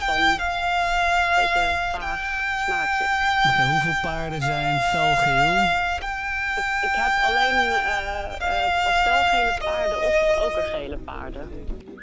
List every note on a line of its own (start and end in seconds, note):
0.00 0.39 G5
0.39 1.99 F5
2.01 4.40 G5
4.40 6.00 F5
6.01 8.40 G5
8.40 9.60 F5
9.60 10.80 D#5